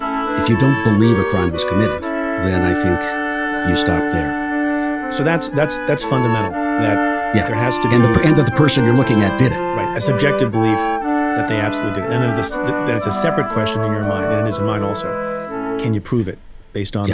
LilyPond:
<<
  \new Staff \with { instrumentName = "flute" } { \time 4/4 \tempo 4 = 120 a'8 b'8 cis''2 d''4 | e''4 fis''2.~ | fis''2. gis''4 | a''4 f''2 a''4 |
g''2. a''4 | d''4 g''4 fis''4 e''4~ | e''4 d''2 cis''4 | d''4 b'8 a'8 b'4 a'4 | }
  \new Staff \with { instrumentName = "oboe" } { \time 4/4 e'4 a'4 cis''4 b'4 | a'1~ | a'2. b'4 | cis''4 a'2 d''4~ |
d''4 c''2. | b'4 cis''4 a'4 b'4 | a'8 g'8 fis'4 e'2 | fis'4 e'2. | }
  \new Staff \with { instrumentName = "clarinet" } { \time 4/4 cis'8 d'8 e'4 g'4 fis'4 | e'4 d'2.~ | d'1 | e'4 d'2 f'4~ |
f'4 e'8 d'8 e'4 f'4 | g'4 e'4 d'2 | cis'4 d'4 b4 a4~ | a4. gis16 fis16 gis4 cis'4 | }
  \new Staff \with { instrumentName = "bassoon" } { \time 4/4 a2 ais4 b4 | cis'4 d'2 d4~ | d4 d'4 c'4 b4 | a4 d'2. |
ais8 g8 c'8 ais8 a8 g8 f4 | g4 a4 d'4 gis4 | a4 b4 g4 a4 | d4 e2 a,4 | }
>>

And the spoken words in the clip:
If you don't believe a crime was committed, then I think you stop there. So that's that's that's fundamental. That yeah. there has to be and, the, and that the person you're looking at did it. Right, a subjective belief that they absolutely did it. And then this, that it's a separate question in your mind, and it is in mine also. Can you prove it based on yeah.